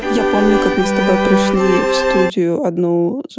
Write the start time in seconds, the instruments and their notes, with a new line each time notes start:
0.00 cello B3, viola D4, violin G4 G5
0.77 cello G3, viola G4, violin B4
1.54 cello C4, violin C5 A5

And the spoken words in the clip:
Я помню, как мы с тобой пришли в студию одну